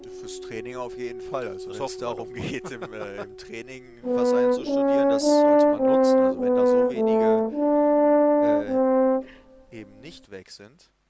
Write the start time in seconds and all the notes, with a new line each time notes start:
0.00 F#4
4.03 B3
4.65 C#4
5.21 D4
5.77 C4
6.36 B3
6.94 A3
7.51 D4
8.66 C4